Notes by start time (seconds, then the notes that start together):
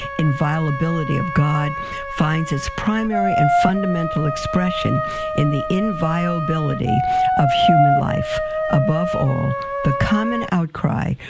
0.00 C#5
3.10 F5
3.72 D#5
6.82 F#5
7.39 F5
8.05 D#5
9.25 C#5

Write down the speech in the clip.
inviolability of God, finds its primary and fundamental expression in the inviolability of human life. Above all, the common outcry,